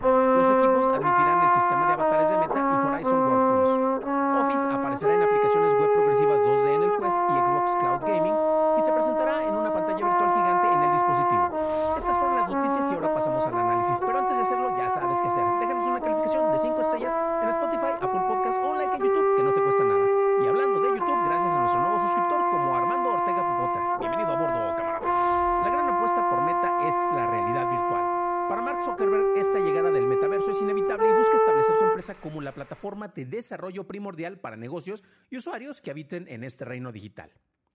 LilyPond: \new Staff \with { instrumentName = "trombone" } { \time 4/4 \tempo 4 = 60 c'4 f'4 dis'8 cis'8 c'4 | cis'4 gis'2 f'4 | dis'2 f'4. dis'8 | f'8 cis'8 dis'8 f'8 fis'4 f'4 |
dis'4 e'4 fis'4 g'4~ | g'4 f'2. | e'4 f'2.~ | f'4 g'2 a'4 | }